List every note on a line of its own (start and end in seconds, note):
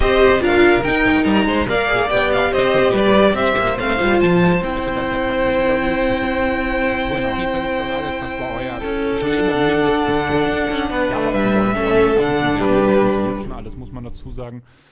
0.00 0.40 C4
0.00 0.39 G4
0.00 0.41 C5
0.00 0.42 D#5
0.39 0.82 D4
0.39 0.81 F4
0.39 1.46 A#4
0.39 0.83 F5
0.83 1.68 D#4
0.83 1.25 D#4
0.83 1.24 G5
1.24 1.45 G3
1.24 1.66 A#5
1.45 1.66 G#3
1.45 1.67 C5
1.68 2.10 A#3
1.68 1.87 A#4
1.68 2.51 D5
1.68 2.10 F5
1.87 2.08 G#4
2.08 2.52 B3
2.08 3.76 G4
2.08 2.31 G5
2.32 2.53 F5
2.51 2.92 C4
2.51 2.91 C5
2.51 2.95 D#5
2.91 3.33 G3
2.91 3.33 B4
2.91 3.35 D5
3.33 3.54 C4
3.33 8.78 C5
3.33 3.77 E5
3.57 3.78 A#3
3.79 4.00 A3
3.79 3.98 C4
3.79 4.21 F5
3.98 4.21 G3
3.98 4.61 F4
4.21 4.61 F3
4.21 4.62 A5
4.61 8.81 C4
4.61 9.22 E4
4.61 9.25 G5
8.78 9.21 C#4
8.78 10.88 A4
9.21 10.05 D4
9.21 11.74 D4
9.21 11.33 F#5
10.07 10.45 D3
10.45 10.66 D4
10.69 10.90 C#4
10.90 11.10 B3
10.90 11.74 B4
11.13 11.33 A3
11.33 11.75 G3
11.33 12.17 E5
11.74 12.17 A3
11.74 12.15 C#4
11.74 12.57 A4
12.17 12.59 D3
12.17 13.43 D4
12.17 12.60 F#5
12.57 13.43 G3
12.57 13.40 G4
12.57 13.44 B4